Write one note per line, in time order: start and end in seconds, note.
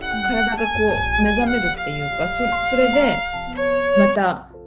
0.00 0.57 F#5
0.57 1.46 G#5
1.46 1.76 F#5
1.77 3.55 F5
3.56 4.16 C#5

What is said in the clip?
体がこう目覚めるっていうかそそれでまた